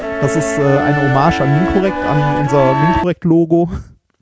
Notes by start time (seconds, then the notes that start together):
0.00 A3 C#4 A4 E5
0.60 D4 F#5
1.22 C#4 E4
1.83 B3 D4 B4 G#5
2.45 C#4 E4 C#5 A5
2.75 D#4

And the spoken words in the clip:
Das ist äh, eine Hommage an Minkorrekt, an unser Minkorrekt-Logo